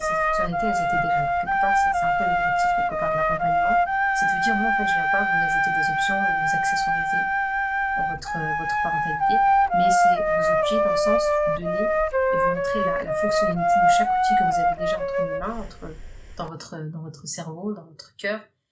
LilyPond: \new Staff \with { instrumentName = "flute" } { \time 4/4 \tempo 4 = 124 dis''4 f''2 g''4 | f''2 dis''4 f''4 | g''1~ | g''1~ |
g''4 gis''2 g''4 | f''4 dis''4 d''2 | dis''4 c''4 cis''4 dis''4 | f''4 fis''4 f''8 dis''8 cis''4 | }